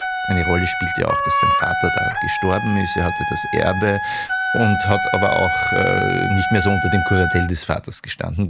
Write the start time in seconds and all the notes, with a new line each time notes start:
0.00 F#5
1.07 C#5
1.60 F#5
2.14 G#5
4.28 F#5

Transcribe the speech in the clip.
Eine Rolle spielt ja auch, dass sein Vater da gestorben ist. Er hatte das Erbe und hat aber auch äh, nicht mehr so unter dem Kuratell des Vaters gestanden.